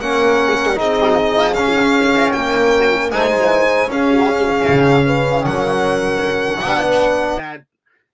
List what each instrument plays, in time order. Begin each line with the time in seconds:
0.00 double bass A#3, trombone C#4, horn A#4, violin F#5
0.75 double bass C4, trombone D#4, horn G#4, violin D#5
1.53 double bass C#4, trombone C#4, violin F5
2.32 double bass A#3, horn A#4, violin G5
3.11 double bass G#3, trombone D#4, horn C5, violin G#5
3.86 double bass C#4, trombone C#4, horn G#4, violin F5
4.68 double bass C#3
5.05 horn B4
5.45 double bass F#3, horn A#4, violin F#5
6.63 double bass B3, trombone D4, horn B4